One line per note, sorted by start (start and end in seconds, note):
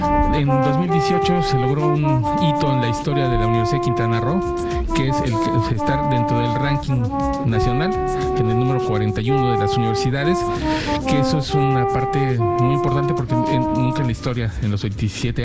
0.00 0.41 D4
0.45 0.86 C4
0.86 1.75 G4
1.76 1.98 F4
2.00 2.20 D#4
2.20 3.06 D4
3.06 4.82 F4
4.85 5.05 E4
5.05 5.27 D4
5.28 5.72 E4
5.74 6.85 D4
6.85 6.96 C#4
6.96 7.07 B3
7.07 7.49 C#4
7.49 9.23 F#4
9.23 10.11 G4
10.18 10.59 F4
10.59 10.81 D#4
10.83 11.01 D4
11.01 11.45 C4
11.48 12.34 G4
12.34 13.22 F4
13.26 14.14 D#4